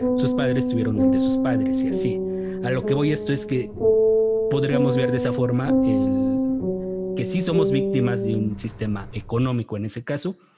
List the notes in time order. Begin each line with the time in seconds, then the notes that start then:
0.00 B3
0.97 C4
1.89 F#3
2.82 G#3
3.80 A3
4.70 B3
5.66 C4
6.61 F#3
7.51 G3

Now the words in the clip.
Sus padres tuvieron el de sus padres y así. A lo que voy esto es que podríamos ver de esa forma el, que sí somos víctimas de un sistema económico en ese caso